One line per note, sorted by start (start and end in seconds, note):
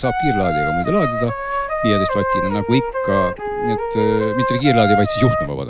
0.02 0.42 F#5
0.42 0.84 F5
0.84 1.26 D#5
1.27 1.68 C#5
1.68 2.08 D#5
2.08 2.50 C5
2.50 2.92 A#4
2.93 3.35 C5
3.38 3.77 G#4
3.77 4.19 A#4
4.19 4.61 C5
4.63 5.04 F5
5.04 5.46 D#5